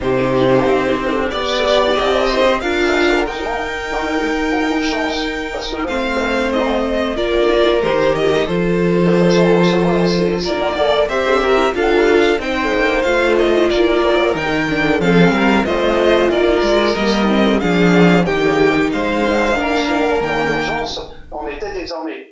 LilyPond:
<<
  \new Staff \with { instrumentName = "violin" } { \time 4/4 \tempo 4 = 92 c''2 d''4 dis''4 | f''4 g''2.~ | g''4 f''4 dis''4 d''4 | c''8 dis''8 c''2. |
d''4 e''4 f''4 g''4 | f''8 dis''8 d''4 g''4 f''4 | dis''4 d''4 dis''4 f''4 | g''4 f''2 g''4 | }
  \new Staff \with { instrumentName = "violin" } { \time 4/4 g'2 d''4. c''8 | ais'1~ | ais'4 c''2 ais'4~ | ais'4 a'2. |
ais'8 d''8 c''8 ais'8 a'4 c''4~ | c''4 ais'2 a'8 ais'8 | c''4 ais'2 gis'4 | g'4 c''4 ais'2 | }
  \new Staff \with { instrumentName = "viola" } { \time 4/4 dis'2 g'2 | f'4 dis'2.~ | dis'4 c'2 f'4 | g'4 f'2.~ |
f'8 a'8 g'4 f'4 dis'4 | f'2 dis'8 d'8 c'4 | f'2 ais8 c'8 d'4 | dis'2 d'4 ais4 | }
  \new Staff \with { instrumentName = "cello" } { \time 4/4 c4 c'4 b4 c'4 | d'4 dis'2.~ | dis'4 a2 ais4 | dis4 f2. |
ais4 c'4 d'4 c'8 ais8 | a4 ais4 dis4 f8 g8 | a4 ais8 gis8 g4 f4 | dis4 gis4 ais4 dis4 | }
>>